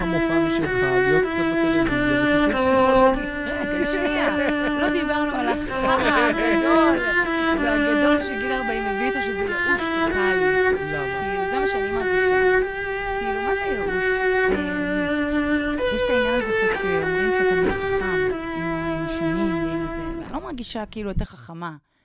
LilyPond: \new Staff \with { instrumentName = "cello" } { \time 4/4 \tempo 4 = 95 e'4 fis'4 e'4 d'4 | c'4 d'2.~ | d'4 c'8 d'8 e'4 f'8 e'8 | d'4 g'2 f'8 e'8 |
fis'4 g'2 fis'4 | g'2 fis'4 d'4~ | d'4 b'4 a'8 g'8 fis'4 | g'8 fis'8 e'2. | }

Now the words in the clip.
מופע משלך, להיות קצת בטלוויזיה וטיפול פסיכולוגי. רגע, שנייה, לא דיברנו על החרא הגדול והגדול שגיל 40 מביא איתו, שזה ייאוש טוטאלי. למה? כאילו, זה מה שאני מרגישה. כאילו, מה זה ייאוש? אמ, יש את העניין הזה שאומרים שאתה נהיה חכם עם, עם השנים ועם הזה, ואני לא מרגישה כאילו יותר חכמה,